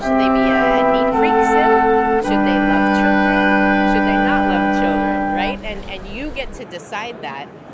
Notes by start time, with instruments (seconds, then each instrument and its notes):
0.00 bassoon C4, clarinet C4, oboe G4, flute E5
0.58 bassoon B3
1.11 bassoon A3, oboe A4, flute F#5
2.21 bassoon G3, clarinet D4, oboe B4, flute G5